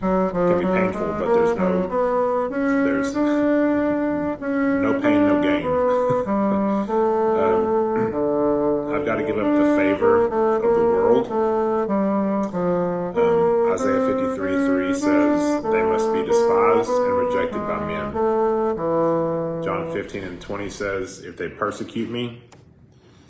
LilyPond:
\new Staff \with { instrumentName = "bassoon" } { \time 4/4 \tempo 4 = 96 fis8 f8 fis8 gis8 ais8 fis8 b4 | cis'4 d'2 cis'4 | d'4 b4 g4 a4~ | a4 d2 d'4 |
ais8 a8 ais4 a4 g4 | f4 ais4 c'4 cis'4 | d'4 a4 ais4 b4 | gis4 a4 e2 | }